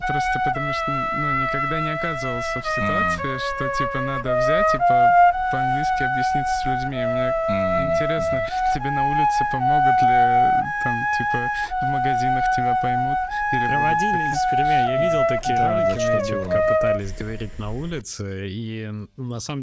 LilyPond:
\new Staff \with { instrumentName = "flute" } { \time 4/4 \tempo 4 = 113 fis''4 e''2.~ | e''4 dis''4 cis''2 | dis''4 f''4 fis''2~ | fis''4 e''2. |
fis''8 gis''4. fis''2 | gis''2 fis''2~ | fis''4 gis''2 fis''4 | e''4 fis''8 e''8 dis''8 cis''8 dis''4 | }